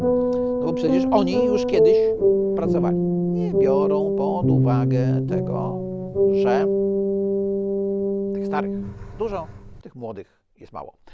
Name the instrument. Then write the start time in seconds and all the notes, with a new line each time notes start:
tuba
0.00 B3
0.87 C4
1.32 B3
1.73 A3
2.19 G3
2.65 F3
3.52 G3
4.42 C3
5.29 F#3
6.14 G3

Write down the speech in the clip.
No bo przecież oni już kiedyś pracowali. Nie biorą pod uwagę tego, że tych starych jest dużo, tych młodych jest mało.